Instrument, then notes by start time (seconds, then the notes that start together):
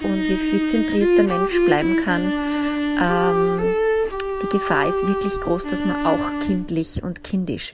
viola
0.00 D#4
1.00 F4
1.29 G4
1.51 F4
1.79 E4
2.07 D4
3.08 G4
3.57 A4
4.10 G4
5.64 D4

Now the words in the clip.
und wie, wie zentriert der Mensch bleiben kann, ähm, die Gefahr ist wirklich groß, dass man auch kindlich und kindisch